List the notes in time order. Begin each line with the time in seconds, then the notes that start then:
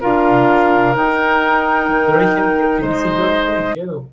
0.00 D4 F4 A#4 F5
0.93 D#4 G5
1.88 D#3
2.81 G#3 C5 D#5